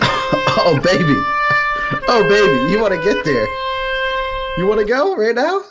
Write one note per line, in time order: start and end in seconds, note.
0.00 0.80 C5
0.82 2.01 D5
2.01 2.82 C5
2.85 3.24 B4
3.24 4.86 C5